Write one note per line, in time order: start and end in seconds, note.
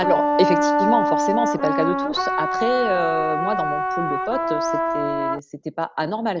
0.00 1.58 D4
1.58 2.12 C#4
2.15 4.31 F#4
4.31 5.39 E4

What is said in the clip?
Alors, effectivement, forcément, c'est pas le cas de tous. Après, euh, moi, dans mon pool de potes, c'était, c'était pas anormal.